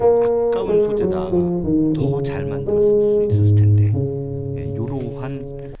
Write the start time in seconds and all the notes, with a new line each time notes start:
0.00 A#3
0.67 G#3
1.01 F#3
1.31 F3
1.63 D#3
1.99 C#3
2.66 G#3
3.29 G#2
3.92 C#3